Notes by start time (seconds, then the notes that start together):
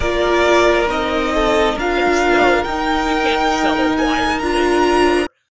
0.00 A#3 F4 A#4 D5
0.87 C4 D#4 D#5
1.34 A4
1.74 D4 F4 A#4 F5
2.63 D#4 G5
3.97 G#5
4.39 D4 F4 A#5